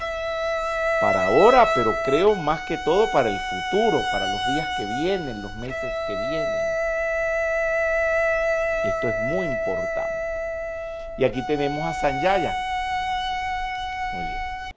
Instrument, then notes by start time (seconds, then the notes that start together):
violin
0.00 E5
2.27 F#5
5.69 E5
11.32 F#5